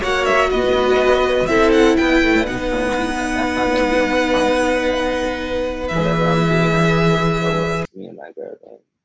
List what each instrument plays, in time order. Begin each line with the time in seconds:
0.00 cello A#3, viola F#4, violin C#5 F#5
0.25 violin E5
0.49 cello B3, violin B4 D#5
1.46 cello C4, viola E4, violin A4 E5
1.72 violin F#5
1.96 cello B3, violin B4 G5
2.22 cello A3
2.46 cello B3, viola D#4, violin F#5
5.88 cello E3, violin E5
5.94 viola G#4